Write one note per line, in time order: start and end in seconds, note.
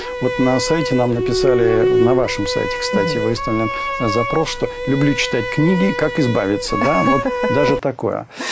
0.00 1.11 B4
1.14 2.24 F#4
2.24 3.35 B4
3.36 4.44 C#5
4.44 6.66 B4
6.68 7.23 C#5
7.24 7.79 B4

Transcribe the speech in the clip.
Вот на сайте нам написали, на вашем сайте, кстати, угу. выставлен запрос, что люблю читать книги, как избавиться, да, вот даже такое,